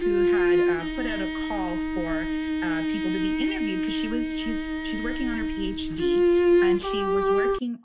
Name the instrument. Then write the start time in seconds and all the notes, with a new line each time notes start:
viola
0.00 F4
0.78 D#4
5.99 F4
6.82 G4